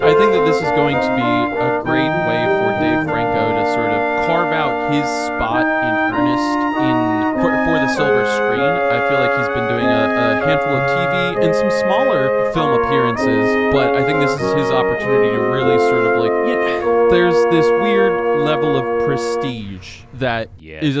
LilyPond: <<
  \new Staff \with { instrumentName = "trumpet" } { \time 4/4 \tempo 4 = 98 f''2. g''4~ | g''4 f''2.~ | f''4 g''4 ais''2 | gis''4 fis''4 f''4. fis''8 |
gis''4 f''4. dis''4.~ | dis''8 cis''4 dis''4 f''4 dis''8~ | dis''4. f''4 dis''4 cis''8~ | cis''1 | }
  \new Staff \with { instrumentName = "horn" } { \time 4/4 c''4 ais'2.~ | ais'1~ | ais'2. dis''4~ | dis''4 c''4 cis''2 |
dis''4 cis''4. c''4.~ | c''8 ais'4 gis'2 ais'8~ | ais'8 gis'8 fis'8 f'2~ f'8~ | f'1 | }
  \new Staff \with { instrumentName = "trombone" } { \time 4/4 f'8 c'8 d'8 dis'8 f'8 d'8 dis'4~ | dis'4 d'2.~ | d'4 dis'4 f'4 fis'4 | dis'4 gis'2.~ |
gis'1~ | gis'8 f'4 dis'4 cis'8 c'8 cis'8~ | cis'8 c'2. ais8~ | ais1 | }
  \new Staff \with { instrumentName = "tuba" } { \time 4/4 a4 ais8 c'8 d'8 ais8 dis8 f8 | g8 dis8 ais2.~ | ais4 dis'4 d'4 dis'4 | c'4 gis4 cis'2 |
c'4 cis'8 cis4 gis4.~ | gis8 ais4 c'4 cis'4 fis8~ | fis8 gis4 a2 ais8~ | ais1 | }
>>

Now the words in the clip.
I think that this is going to be a great way for Dave Franco Mm-hmm. to sort of carve out his spot in earnest in for, for the silver screen. I feel like he's been doing a, a handful of TV and some smaller film appearances, but I think this is his opportunity to really sort of like you there's this weird level of prestige that is Yeah.